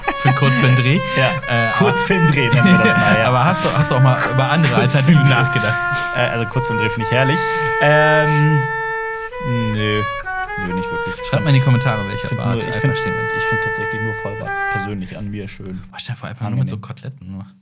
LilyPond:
\new Staff \with { instrumentName = "oboe" } { \time 4/4 \tempo 4 = 129 cis''2 c''4 cis''4 | ais'8 a'8 ais'8 f'4. dis'4 | d'2. f'4~ | f'2 ais'4 a'4~ |
a'1 | b'4 cis''4 fis'8 gis'8 ais'4 | b'2. a'4~ | a'2. g'4 | }